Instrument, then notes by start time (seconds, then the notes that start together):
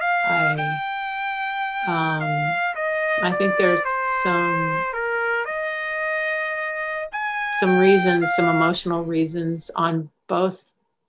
trumpet
0.00 F5
0.57 G5
2.20 F5
2.75 D#5
3.30 D5
3.85 C5
4.93 A#4
5.45 D#5
7.12 G#5
7.65 G5
8.20 F5